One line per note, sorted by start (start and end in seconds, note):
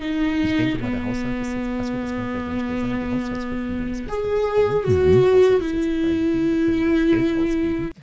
0.00 0.77 D#4
0.80 4.07 B3
4.08 4.84 G#4
4.84 5.60 F#4
5.60 7.91 E4